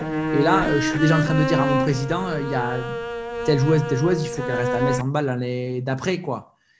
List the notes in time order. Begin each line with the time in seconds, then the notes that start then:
0.00 D#3
0.64 D#4
0.97 D4
1.26 C4
1.89 A#3
4.37 B3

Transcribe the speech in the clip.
et là, je suis déjà en train de dire à mon président, il y a telle joueuse, telle joueuse, il faut qu'elle reste à Metz en balle l'année d'après, quoi.